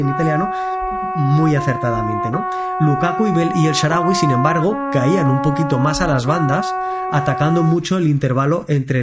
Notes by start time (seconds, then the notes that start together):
0.00 F#4
1.55 F4
2.32 F#4
3.89 F4
4.67 C#4
6.23 F#4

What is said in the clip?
en italiano muy acertadamente, ¿no? Lukaku y, y el Sharawi, sin embargo, caían un poquito más a las bandas, atacando mucho el intervalo entre